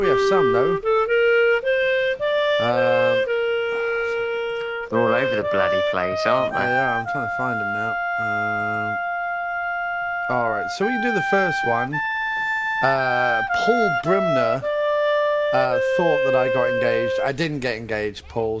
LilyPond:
\new Staff \with { instrumentName = "clarinet" } { \time 4/4 \tempo 4 = 111 g'4. a'8 ais'4 c''4 | d''4 c''4 ais'2~ | ais'4 c''4 d''4 dis''4 | g''4 f''2.~ |
f''1 | g''2 a''2 | g''4 f''4 e''4 d''4~ | d''4 c''2. | }